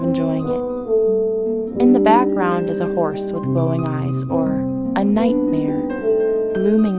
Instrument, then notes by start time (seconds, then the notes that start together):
tuba
0.00 C4
0.44 B3
0.85 A3
1.75 G3
3.42 C3
4.28 C4
5.17 B3
6.01 A3